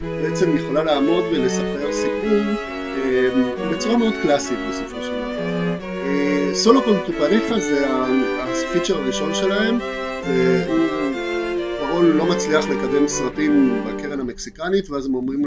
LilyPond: <<
  \new Staff \with { instrumentName = "violin" } { \time 4/4 \tempo 4 = 135 b'2 cis''4 dis''4 | b'4 e''2 dis''4 | cis''4 fis''4 e''4 d''4~ | d''4 cis''2 d''4 |
e''4 fis''4 g''4 e''4 | d''2 e''4 f''4 | e''4 f''4 d''4. c''8 | ais'4 a'8 b'8 g'2 | }
  \new Staff \with { instrumentName = "violin" } { \time 4/4 gis'2 a'2 | gis'2 fis'2~ | fis'1 | gis'4 ais'2 b'4 |
a'2 g'4 c''4 | b'2 c''2~ | c''2~ c''8 ais'8 a'4~ | a'8 g'4 fis'8 d'2 | }
  \new Staff \with { instrumentName = "viola" } { \time 4/4 e'2. fis'4 | dis'4 cis'2 b4 | ais8 b8 cis'2 b4~ | b4 fis'2. |
e'4 d'2 e'8 f'8 | g'2. a'4 | g'4 f'4. g'8 d'4~ | d'2 ais2 | }
  \new Staff \with { instrumentName = "cello" } { \time 4/4 e2 a4 fis4 | gis4 cis'4 ais4 b4 | fis8 gis8 a4 ais4 b4 | f4 fis2 b4 |
cis'4 d'4 b4 c'4 | g2 c'4 f4 | c'8 ais8 a4 ais4 fis4 | g4 d4 g2 | }
>>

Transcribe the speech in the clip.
בעצם יכולה לעמוד ולספר סיפור בצורה מאוד קלאסית בסופו של דבר. סולו קונטופרחה זה הפיצ'ר הראשון שלהם, זה הוא קוארון לא מצליח לקדם סרטים בקרן המקסיקנית ואז הם אומרים